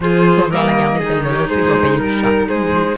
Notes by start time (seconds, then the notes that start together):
0.00 F3 F4 G#4 C5
0.50 G3 A#3 A#4 D#5
0.98 D#3 D#4 G#4
1.23 G4 C#5
1.48 G#3 G#4 C5
1.97 G3 A#4
2.48 G#3 G#4 C5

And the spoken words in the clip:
Tu vas vouloir la garder, celle-là, puis C'est tu vas ça. payer plus cher. Mhm.